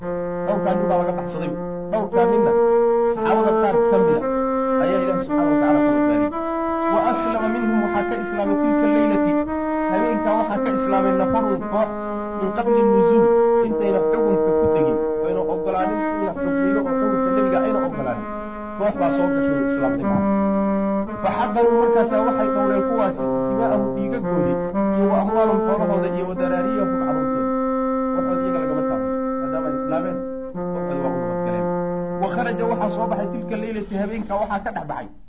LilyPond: \new Staff \with { instrumentName = "bassoon" } { \time 4/4 \tempo 4 = 57 f2 ais4 a8 ais8 | c'4 d'4 e'4 f'4 | d'4 dis'4 c'4 gis4 | ais4 dis2 dis'8 cis'8 |
c'4 gis4 cis'4 g4 | gis8 ais8 c'4 c4 f8 g8 | a8 f8 c'2.~ | c'4 f2. | }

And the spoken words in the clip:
Dhowrkaa nin baa laga baxsaday. Dhowrkaa ninna saxaabada qaar ka mid a ayaa ilaahi subxaana wa tacala ku badbaadiyey. Wa aslama minhum waxaa ka islaamay tilka leylati habeenkaa waxaa ka islaamay nafarun koox min qabli nuzuul. Intayna xugumka ku degin oyna ogolaanin in la xugmiyo oo xugumka nebiga ayna ogolaanin. Koox baa soo gashay oo islaamtay macna. Fa xaqanuu markaasaa waxay dhowreen kuwaasi dimaa'ahum dhiigagoodii iyo wa amwaalahum xoolahooda iyo wa daraariyahum carruurtoodii waxoodi iyaga lagama taabanin maadaama ay islaameen waxoodi waa u nabadgaleen wa kharaja waxaa soo baxay tilka leylati habeenkaa waxaa ka dhex baxay